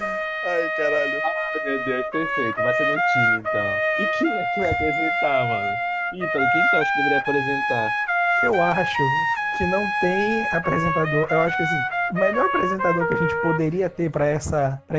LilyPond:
\new Staff \with { instrumentName = "trumpet" } { \time 4/4 \tempo 4 = 141 dis''1~ | dis''4 cis''4 dis''4 f''4 | dis''2 f''2~ | f''2~ f''8 dis''8 f''4 |
g''4 gis''2 f''4 | g''8 gis''8 ais''4 gis''2~ | gis''4 cis''4 dis''8 f''8 fis''4 | f''8 dis''8 cis''4 c''8 ais'4. | }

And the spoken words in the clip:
Ai, caralho. Ai, meu Deus, perfeito. Vai ser no Tigre, então. E quem é que vai apresentar, mano? Ítalo, quem tu acha que deveria apresentar? Eu acho que não tem apresentador. Eu acho que assim, o melhor apresentador que a gente poderia ter para essa, pra